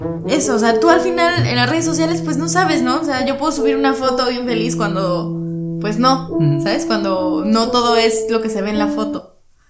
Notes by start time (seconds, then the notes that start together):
0.00 E3
0.24 F#3
0.42 G#3
0.68 A3
0.88 B3
1.36 B2
1.79 E3
2.67 E4
3.16 C#4
3.57 A3
4.03 B3
4.48 E3
6.31 E4
7.15 D#4
7.38 C#4
7.63 B3
7.83 A3
8.73 D4